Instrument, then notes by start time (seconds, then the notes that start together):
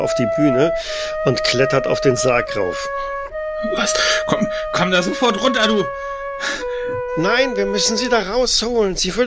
flute
0.00 E5
0.85 D#5
2.46 C#5
3.30 D#5
4.95 C#5
6.58 B4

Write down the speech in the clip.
auf die Bühne und klettert auf den Sarg rauf. Was? Komm, komm da sofort runter, du! Nein, wir müssen sie da rausholen. Sie will